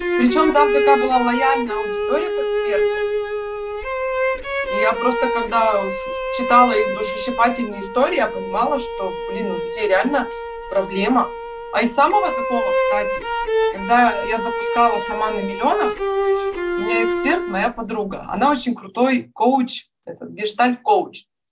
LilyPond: \new Staff \with { instrumentName = "violin" } { \time 4/4 \tempo 4 = 109 f'8 fis'8 gis'4 ais'4 gis'4~ | gis'2. c''4 | cis''8 c''8 ais'4 c''2~ | c''2 ais'2~ |
ais'1~ | ais'2 c''2 | ais'8 a'8 ais'2.~ | ais'8 gis'8 g'4 f'2 | }